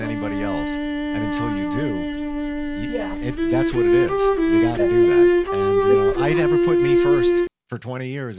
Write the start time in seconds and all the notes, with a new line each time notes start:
0.00 D4
3.37 E4
3.74 F4
4.08 G4
4.37 E4
4.76 F4
5.46 G4
6.14 F4